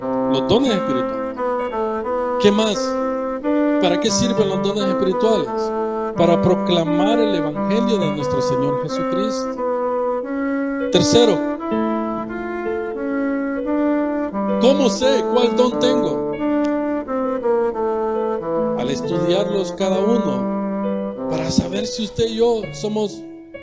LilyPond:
\new Staff \with { instrumentName = "bassoon" } { \time 4/4 \tempo 4 = 88 c4 c'4 b8 a8 b4 | c'4 d'4 g4 c'8 b8 | a4 g4 d'4 g4 | b4 c'4 b4 cis'4 |
d'4 e'4 f'4 cis'4 | d'4 g4 a4 d4 | d'4 c'8 ais8 a4 e4 | f4 g2 c4 | }